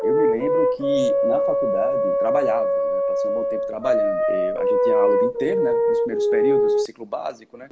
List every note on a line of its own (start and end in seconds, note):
0.00 0.38 A4
0.39 0.77 B4
0.79 3.81 C#5
3.81 4.56 D#5
4.56 5.32 B4
5.34 6.10 A#4
6.10 6.86 G#4